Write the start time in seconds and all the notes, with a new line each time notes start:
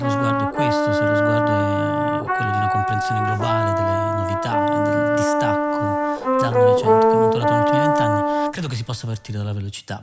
0.00 C#4
0.54 D4
2.27 F#4
3.40 E4
4.50 D4
6.23 C4
6.52 B3
6.84 A3
7.40 D4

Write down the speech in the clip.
lo sguardo è questo, se lo sguardo è quello di una comprensione globale delle novità e del distacco dal Novecento che è maturato negli ultimi vent'anni, credo che si possa partire dalla velocità,